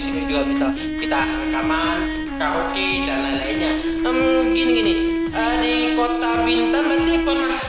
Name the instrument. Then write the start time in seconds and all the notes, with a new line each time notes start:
viola
0.00 C#4
0.76 D#4
2.28 C#4
3.43 D#4
3.81 E4
5.32 D#4
6.06 E4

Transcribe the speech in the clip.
sini juga bisa kita rekaman, karaoke dan lain-lainnya. Em, gini gini, uh, di kota Bintan berarti pernah